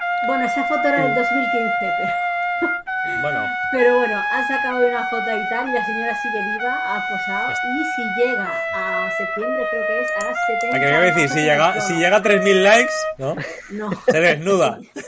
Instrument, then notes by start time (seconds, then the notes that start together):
trumpet
0.00 F5
2.86 F#5
3.78 G#5
4.71 F#5
5.65 G#5
6.59 F#5
8.45 E5
9.40 D#5
10.34 F5
11.27 F#5
12.22 D#5